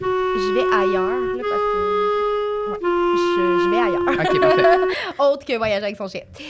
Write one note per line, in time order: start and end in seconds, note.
0.00 1.39 F#4
1.39 2.80 G#4
2.80 4.22 F4
4.24 4.94 F#4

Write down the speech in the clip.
je vais ailleurs, là, parce que. Ouais, je, je vais ailleurs. OK, parfait. Autre que voyager avec son chien.